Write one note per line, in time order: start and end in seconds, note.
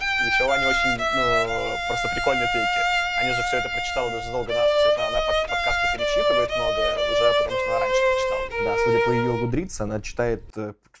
0.00 0.47 G5
0.47 0.97 F5
0.98 1.47 E5
1.47 4.47 F5
4.48 4.97 D5
4.97 5.47 D#5
5.47 5.97 F5
5.98 6.48 D5
6.48 6.97 D#5
6.97 7.47 D5
7.49 8.49 C5
8.50 9.50 A#4